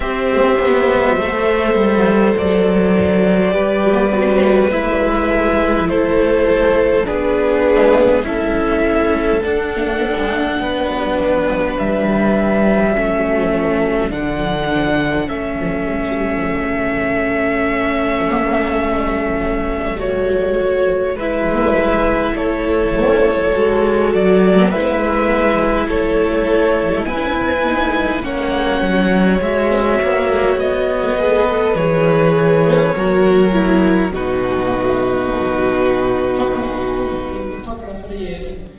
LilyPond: <<
  \new Staff \with { instrumentName = "violin" } { \time 4/4 \tempo 4 = 51 e''2 d''2 | e''4 c''4 b'4 e''4 | fis''2 e''2 | fis''4 e''2.~ |
e''4 cis''4 e''4 cis''4~ | cis''8 d''8 e''4 cis''4 gis''4 | fis''4 e''4 dis''4 cis''4~ | cis''4 b'2. | }
  \new Staff \with { instrumentName = "violin" } { \time 4/4 c''2. b'4~ | b'4 a'4 gis'4 a'4~ | a'4 b'2 a'4~ | a'1~ |
a'2 b'4 a'4~ | a'4 b'4 a'4 b'4 | cis''2~ cis''8 b'4. | ais'4 fis'2. | }
  \new Staff \with { instrumentName = "viola" } { \time 4/4 g'4 a'2 g'8 fis'8 | e'2 d'4 e'4 | d'2. cis'4 | d'4 cis'2.~ |
cis'4 fis'4 e'2 | fis'4 e'2~ e'8 dis'8 | cis'4 fis'4. gis'16 a'16 gis'4 | fis'8 e'8 dis'2. | }
  \new Staff \with { instrumentName = "cello" } { \time 4/4 c'8 b8 a8 g8 fis4 g4 | gis4 a4 b4 cis'4 | d'4 b4 g4 a4 | d4 a2.~ |
a2 gis4 a4 | gis8 fis8 gis4 a4 e'4 | ais8 fis8 gis8 ais8 b4 e4 | fis4 b,2. | }
>>